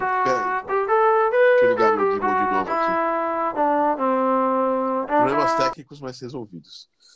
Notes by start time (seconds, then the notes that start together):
0.00 F#4
0.68 G4
0.88 A4
1.32 B4
1.76 A4
1.98 G4
2.21 F#4
2.67 E4
3.55 D4
3.97 C4
5.08 D4
5.31 E4